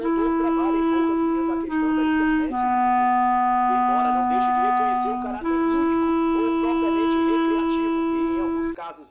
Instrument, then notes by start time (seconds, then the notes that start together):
clarinet
0.00 E4
1.67 D#4
2.48 B3
5.41 E4